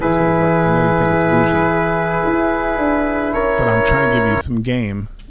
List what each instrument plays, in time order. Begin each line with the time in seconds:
0.00 tuba E3, trombone E4, horn G#4, trumpet B4
2.24 tuba E4
2.77 tuba D4
3.33 tuba C#4, horn A#4, trumpet C#5